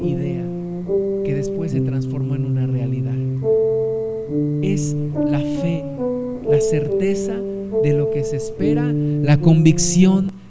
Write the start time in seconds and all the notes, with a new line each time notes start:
0.00 F3
0.87 G3
1.70 C3
3.42 A3
4.27 D3
5.15 D4
5.55 C#4
5.97 B3
6.45 A3
6.87 G3
7.71 A3
8.59 D3
9.40 F3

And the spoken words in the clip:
idea que después se transformó en una realidad. Es la fe, la certeza de lo que se espera, la convicción